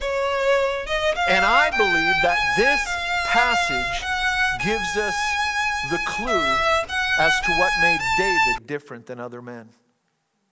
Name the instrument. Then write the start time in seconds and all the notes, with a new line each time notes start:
violin
0.01 C#5
0.86 D#5
1.15 F5
1.71 G5
2.28 G#5
2.85 F5
4.01 F#5
4.58 G#5
6.26 E5
6.88 F#5
7.42 G#5
7.99 A5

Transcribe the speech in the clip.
And I believe that this passage gives us the clue as to what made David different than other men.